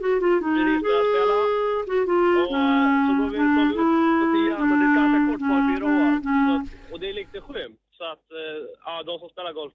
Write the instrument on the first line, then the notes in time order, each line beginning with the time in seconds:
clarinet
0.00 F#4
0.20 F4
0.40 D#4
0.81 G#4
1.86 F#4
2.06 F4
2.48 C#4
3.34 D4
3.74 E4
4.55 D4
5.37 C#4
5.80 D4
6.21 C#4